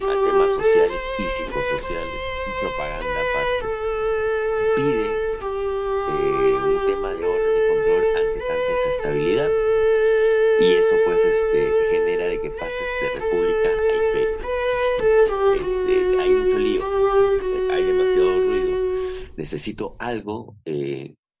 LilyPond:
\new Staff \with { instrumentName = "viola" } { \time 4/4 \tempo 4 = 100 g'4 a'8 c''4 b'8 c''4~ | c''4 b'4 a'2~ | a'4 g'2. | a'2 b'4 a'4~ |
a'1~ | a'4 b'4 a'2 | b'4 a'8 g'8 fis'2 | g'4 fis'2. | }